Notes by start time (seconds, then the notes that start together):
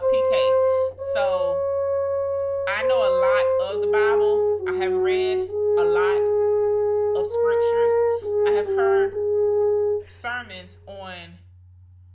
0.00 C5
0.98 C#5
2.79 C5
3.69 G#4
4.59 F#4
5.48 G#4
7.30 A#4
8.22 G#4
8.64 G4
9.12 G#4